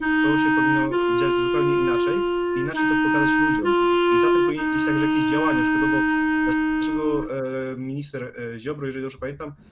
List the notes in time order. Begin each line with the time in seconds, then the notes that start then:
0.00 D#4
0.88 F4
2.73 D#4
3.62 F4
4.54 D#4